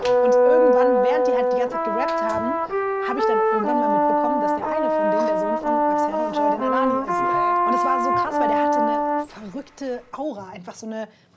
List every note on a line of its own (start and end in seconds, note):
0.00 1.71 B3
1.71 2.68 E4
2.69 3.17 G4
3.17 3.63 A4
3.63 4.61 D4
4.65 5.62 D#4
5.62 6.11 D4
6.11 6.33 D#4
6.33 6.57 D4
6.59 7.07 C4
7.07 8.29 F4
8.29 9.27 D4